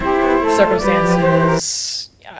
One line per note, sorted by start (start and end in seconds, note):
0.00 0.18 C4
0.00 0.59 E4
0.00 0.41 G4
0.00 0.77 C5
0.21 0.41 B3
0.41 0.81 A3
0.41 0.81 A4
0.62 0.82 F4
0.77 1.01 G3
0.77 1.59 G4
0.77 1.21 B4
0.77 1.17 D5
1.01 1.21 F3
1.20 1.59 E3
1.20 1.59 C5
1.20 1.41 C5
1.44 1.59 A#4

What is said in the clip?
circumstances